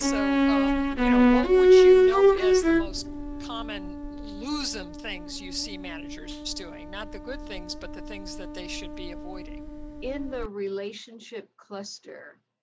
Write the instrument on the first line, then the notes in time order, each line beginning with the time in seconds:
viola
0.01 C#4
0.97 B3
1.44 F#4
2.12 G4
2.38 F#4
2.62 E4
2.86 D4